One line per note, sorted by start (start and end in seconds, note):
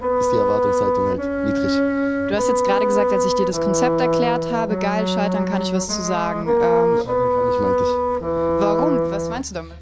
0.00 1.16 B3
1.16 2.34 C#4
2.35 3.50 B3
3.50 4.67 E3
4.67 5.85 F#3
5.87 6.44 G#3
6.44 7.03 A#3
7.06 8.20 B3
8.20 9.37 E3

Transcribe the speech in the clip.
ist die Erwartungshaltung halt niedrig. Du hast jetzt gerade gesagt, als ich dir das Konzept erklärt habe, geil, scheitern kann ich was zu sagen. Ähm, scheitern kann ich, meinte ich. Warum? Was meinst du damit?